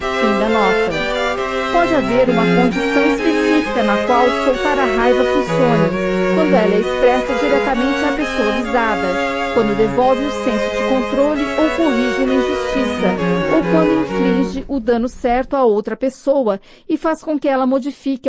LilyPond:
<<
  \new Staff \with { instrumentName = "violin" } { \time 4/4 \tempo 4 = 132 e''4 f''4 g''8 f''8 e''4~ | e''4 f''4 g''4 gis''4~ | gis''16 dis''8. e''4 fis''8 e''8 dis''4 | cis''2. dis''4 |
f''4 fis''4 gis''4 f''4~ | f''2 dis''2~ | dis''4 e''4 fis''4 dis''4~ | dis''4 cis''4 b'4 ais'4 | }
  \new Staff \with { instrumentName = "violin" } { \time 4/4 c''2 d''4 c''4~ | c''8 ais'8 gis'4 ais'4 gis'4 | c''4 cis''2 b'4~ | b'4 ais'2 b'4~ |
b'4 cis''4 dis''4 cis''4~ | cis''2 c''2~ | c''4 cis''2 b'4~ | b'8 ais'8 gis'8 fis'8 gis'4 fis'4 | }
  \new Staff \with { instrumentName = "viola" } { \time 4/4 g'4 a'4 g'2 | c'2 cis'4 dis'4 | gis'2 fis'2 | gis'4 fis'2. |
gis'4 cis'4 gis'2~ | gis'1~ | gis'2 fis'2 | b4 cis'2. | }
  \new Staff \with { instrumentName = "cello" } { \time 4/4 c'4 a4 b4 c'4 | c4 f4 ais4 c'4 | gis4 cis'4 ais4 b4 | e4 fis2 b4 |
ais8 gis8 ais4 c'4 cis'4~ | cis'4 cis4 gis2~ | gis4 cis'8 b8 ais4 b8 ais8 | gis8 fis8 f8 dis8 f8 cis8 fis4 | }
>>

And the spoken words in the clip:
Fim da nota. Pode haver uma condição específica na qual soltar a raiva funcione, quando ela é expressa diretamente à pessoa visada, quando devolve o senso de controle ou corrige uma injustiça, ou quando inflige o dano certo a outra pessoa e faz com que ela modifique